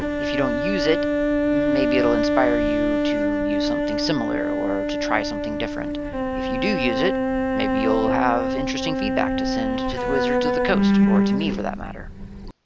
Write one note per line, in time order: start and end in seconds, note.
0.00 6.12 D4
6.12 9.95 C4
9.95 10.72 B3
10.72 11.49 G3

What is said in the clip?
If you don't use it, maybe it'll inspire you to use something similar or to try something different. If you do use it, maybe you'll have interesting feedback to send to the Wizards of the Coast, or to me for that matter.